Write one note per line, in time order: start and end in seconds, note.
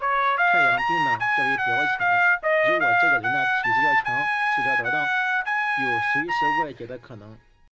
0.00 0.37 C#5
0.37 0.77 F5
0.77 1.18 A#5
1.19 1.58 G#5
1.58 1.98 F#5
1.99 2.39 F5
2.42 2.79 D#5
2.79 3.20 F5
3.23 3.63 F#5
3.63 4.03 A5
4.04 4.84 G#5
4.84 5.45 F#5
5.45 6.26 G#5
6.27 6.68 A#5